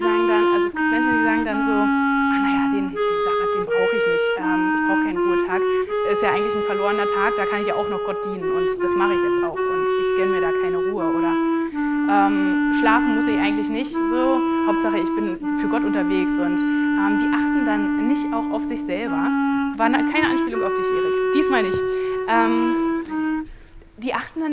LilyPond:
\new Staff \with { instrumentName = "clarinet" } { \time 4/4 \tempo 4 = 82 f'4 dis'4 cis'2 | gis'4 ais'4 dis'4 f'8 fis'8 | gis'2.~ gis'8 fis'8 | f'4 fis'2 e'4 |
d'2. e'4~ | e'4 d'2.~ | d'2 cis'4 d'8 e'8 | fis'2~ fis'8 e'4 dis'8 | }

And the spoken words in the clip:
sagen dann, also es gibt Menschen, die sagen dann so, ach naja, den, den Sabbat, den brauche ich nicht. Ähm, ich brauche keinen Ruhetag. Ist ja eigentlich ein verlorener Tag, da kann ich ja auch noch Gott dienen und das mache ich jetzt auch und ich gönne mir da keine Ruhe oder ähm, schlafen muss ich eigentlich nicht. So, Hauptsache, ich bin für Gott unterwegs und ähm, die achten dann nicht auch auf sich selber. War keine Anspielung auf dich, Erik. Diesmal nicht. Ähm, die achten dann